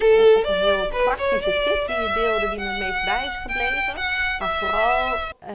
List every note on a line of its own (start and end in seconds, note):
0.00 0.44 A4
0.44 0.90 D5
0.92 1.15 B4
1.18 1.41 C#5
1.41 1.88 D5
1.88 2.57 E5
2.57 3.48 F#5
3.48 3.94 G5
3.96 4.40 F#5
4.40 5.32 E5